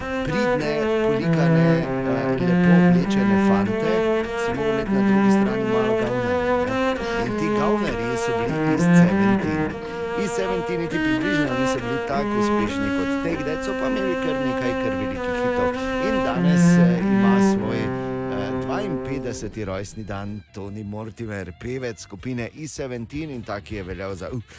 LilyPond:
\new Staff \with { instrumentName = "cello" } { \time 4/4 \tempo 4 = 99 c'8 b8 a4 e4 c4 | f4 g4 a4 ais8 a8 | g4 a4 b4 c'8 ais8 | gis4 ais4 dis8 f8 g8 dis8 |
ais2 dis'8 d'8 c'8 ais8 | gis4 cis'4 c'2~ | c'4 b4 c'4 f4 | g4 c2. | }